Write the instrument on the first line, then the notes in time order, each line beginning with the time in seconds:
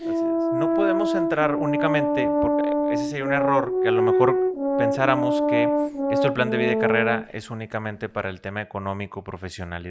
horn
0.00 E4
1.39 D4
3.18 C#4
3.64 F#4
4.54 C#4
5.02 D4
5.92 C#4
6.35 A3